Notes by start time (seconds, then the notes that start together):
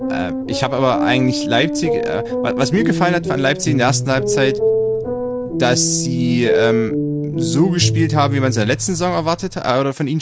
0.00 C4
0.49 C#4
0.91 D4
1.83 A#3
2.29 B3
2.76 E3
3.24 F#3
3.65 B2
4.16 G#3
4.57 A3
5.04 B3
5.49 E3
6.43 A3
6.87 D3
7.32 E3
7.78 A2